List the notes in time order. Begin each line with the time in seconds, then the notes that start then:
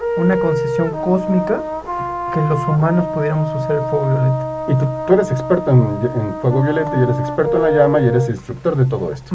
0.00 A#4
0.91 D#4
1.86 F4
2.79 D#4
6.47 D4
7.40 A#3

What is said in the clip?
una concesión cósmica que los humanos pudiéramos usar el fuego violeta. Y tú, tú eres experto en, en fuego violeta y eres experto en la llama y eres instructor de todo esto.